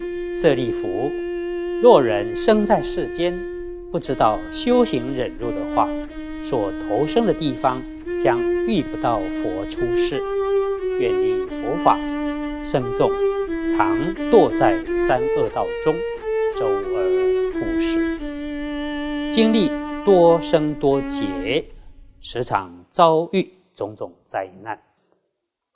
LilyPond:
\new Staff \with { instrumentName = "viola" } { \time 4/4 \tempo 4 = 89 f'1~ | f'2 dis'2 | d'4 dis'2. | f'4 dis'4. f'8 g'4 |
fis'4 d'2 g'4 | e'4 d'8 e'8 f'8 a'8 ais'4 | a'8 g'8 fis'4 e'4 d'4~ | d'2. cis'4 | }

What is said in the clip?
：“舍利弗，若人生在世间，不知道修行忍辱的话，所投生的地方将遇不到佛出世，远离佛法，生众常堕在三恶道中，周而复始。”经历多生多劫，时常遭遇种种灾难。